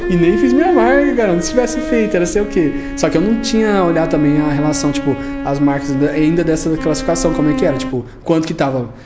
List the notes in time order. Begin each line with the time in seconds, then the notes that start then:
0.00 F4
1.16 D#4
2.35 C#4
6.75 C4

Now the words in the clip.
E nem fiz minha marca, cara. Se tivesse feito, era ser o quê? Só que eu não tinha olhado também a relação, tipo, as marcas ainda- dessa classificação, como é que era. Tipo, quanto que tava